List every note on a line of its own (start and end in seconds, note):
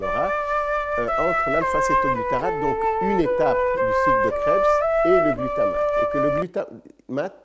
0.01 1.07 D5
1.07 1.60 E5
1.60 2.14 C5
2.14 2.41 B4
2.42 3.22 A4
3.23 3.76 B4
3.76 4.30 C5
4.30 4.81 D5
4.81 5.34 E5
5.36 6.42 D5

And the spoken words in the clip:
aura entre l'alpha-cétoglutarate, donc une étape du cycle de Krebs, et le glutamate. Et que le glutamate